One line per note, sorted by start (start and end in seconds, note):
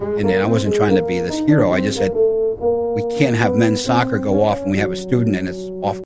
0.00 0.20 G#3
0.23 0.45 A#3
0.46 0.65 C4
0.65 0.86 G#3
0.89 1.29 A#3
1.29 1.48 D#4
1.48 1.70 D4
1.72 1.94 C4
1.96 2.14 A#3
2.14 2.57 A3
2.60 3.41 A#3
3.41 3.84 B3
3.86 4.29 C4
4.30 4.73 C#4
4.76 6.04 F#3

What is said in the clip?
And then I wasn't trying to be this hero. I just said, We can't have men's soccer go off and we have a student and it's off